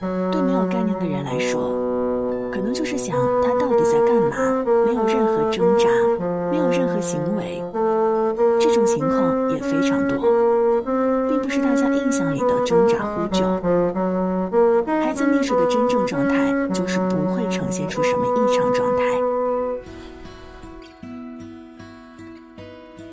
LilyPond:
\new Staff \with { instrumentName = "bassoon" } { \time 4/4 \tempo 4 = 97 fis2 b,2~ | b,4 b4 ais4 c'8 ais8 | a4 ais4 f2~ | f8 a4 ais4 c'4 cis'8~ |
cis'8 ais4 c'4 cis'4. | b8 ais8 gis8 fis8 f8 fis4 ais8 | dis'8 cis'8 b4 cis'4 fis4~ | fis4 b2. | }